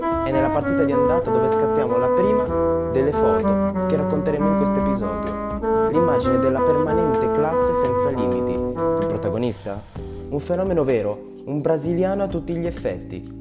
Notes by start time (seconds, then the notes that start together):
0.00 E4
0.30 D#4
0.60 C#4
0.89 B3
1.25 A3
1.87 B3
2.46 E3
3.11 A3
3.41 G3
3.73 F#3
4.38 G3
4.99 G#3
5.60 A3
5.92 B3
6.22 C4
6.55 B3
6.86 A3
7.49 B3
8.12 B2
8.74 E3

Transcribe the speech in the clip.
È nella partita di andata dove scattiamo la prima delle foto che racconteremo in questo episodio, l'immagine della permanente classe senza limiti. Il protagonista? Un fenomeno vero, un brasiliano a tutti gli effetti,